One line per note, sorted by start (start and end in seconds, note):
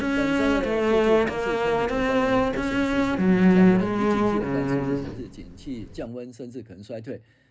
0.00 0.63 C#4
0.64 1.27 A3
1.28 1.89 A#3
1.89 2.52 C4
2.56 3.18 C#4
3.18 3.80 F#3
3.80 4.41 G#3
4.41 5.04 C#3